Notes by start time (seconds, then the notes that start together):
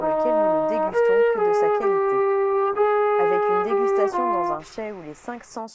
0.00 D#4
0.93 A#4
1.37 G#4
1.81 G4
2.75 G#4
3.68 G4
4.12 F4